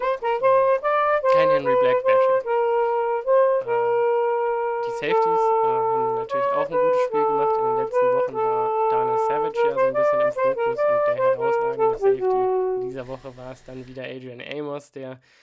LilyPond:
\new Staff \with { instrumentName = "saxophone" } { \time 4/4 \tempo 4 = 148 c''8 ais'8 c''4 d''4 c''4 | b'4 c''4 ais'2 | c''4 ais'2.~ | ais'8 a'2. cis''8~ |
cis''8 b'4 a'2 b'8~ | b'8 a'2. ais'8 | c''8 d''4 c''8 ais'8 d''4 c''8 | ais'4 a'8 g'8 fis'2 | }